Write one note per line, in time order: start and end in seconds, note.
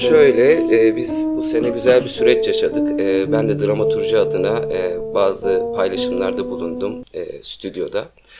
0.00 0.53 B3
0.53 1.07 E4
1.07 1.60 D#4
1.60 2.14 C#4
2.17 2.71 A3
2.71 3.24 D4
3.24 3.78 D3
3.78 5.40 A3
5.42 5.94 A#3
5.94 7.02 B3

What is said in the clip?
Şöyle e, biz bu sene güzel bir süreç yaşadık. E, ben de dramaturji adına e, bazı paylaşımlarda bulundum e, stüdyoda.